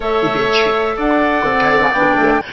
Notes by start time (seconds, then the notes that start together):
0.00 A3 A4 C#5 E5
0.96 D4 D5 F#5
1.43 C4
1.93 B3 D4 G5
2.15 A3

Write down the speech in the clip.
一边去。滚开吧，对不对？